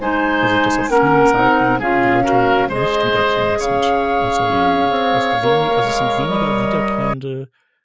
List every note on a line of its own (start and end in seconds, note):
0.00 0.88 G#3
0.00 0.89 D#4
0.00 0.90 C5
0.00 0.89 G#5
0.88 1.33 A#3
0.88 1.34 C#4
0.88 1.79 A#4
0.88 1.79 F#5
1.34 1.81 C4
1.34 1.79 D#4
1.79 2.69 C#4
1.79 2.23 F4
1.79 2.23 G#4
1.79 2.70 F5
2.23 2.68 F#4
2.23 2.68 A#4
2.68 3.58 G#3
2.68 5.38 G#4
2.68 3.58 C5
2.68 3.60 D#5
3.59 4.48 C#3
3.59 7.14 C#5
3.59 6.27 F5
4.48 4.90 C#4
4.90 5.35 C4
5.38 5.83 A#3
5.38 7.14 A#4
5.83 6.27 G#3
6.27 7.14 G3
6.27 7.14 D#5